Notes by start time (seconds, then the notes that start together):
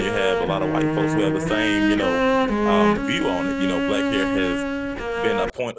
0.00 A#3
0.47 D#3
1.48 D#4
2.01 C4
2.48 G#3
2.96 C#4
4.98 A#3